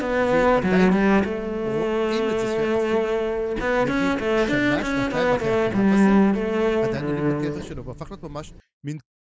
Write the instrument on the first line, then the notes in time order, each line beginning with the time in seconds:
cello
0.00 B3
0.62 F#3
0.92 G3
1.24 A3
3.60 B3
3.87 C#4
4.19 A3
4.48 D4
4.81 C#4
5.11 B3
5.40 A3
5.73 G3
6.34 A3
6.97 D3